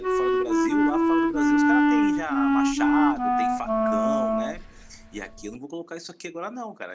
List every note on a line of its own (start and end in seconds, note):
0.00 0.45 F#4
0.45 0.68 E4
0.68 0.90 D4
0.90 1.31 E4
1.31 2.22 D4
2.29 2.74 C#4
2.74 3.14 D4
3.14 3.59 B3
3.63 4.54 A3